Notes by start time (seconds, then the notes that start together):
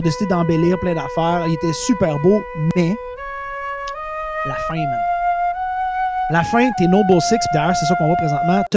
0.01 B4
3.16 C#5
3.94 D#5
4.75 F5
5.53 F#5
6.34 G#5
6.72 F#5
7.10 F5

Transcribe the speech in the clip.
décidé d'embellir plein d'affaires. Il était super beau, mais la fin, man. La fin, t'es Noble Six, d'ailleurs, c'est ça qu'on voit présentement. Tu